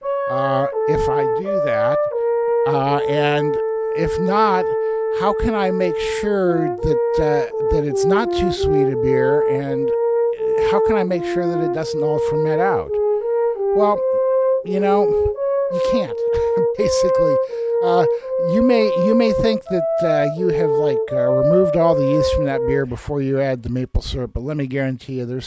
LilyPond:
\new Staff \with { instrumentName = "horn" } { \time 4/4 \tempo 4 = 84 cis''4 a'4 d''4 ais'4 | a'1~ | a'4 f'8 ais'4 a'8 g'8 f'8 | g'8 a'4 ais'4 a'4 f'8~ |
f'8 ais'4. gis'8 ais'8 g'8 c''8~ | c''8 gis'4 cis''8 c''8 ais'4 c''8~ | c''8 ais'4 c''2 e''8~ | e''8 a'4 d''4 c''4 ais'8 | }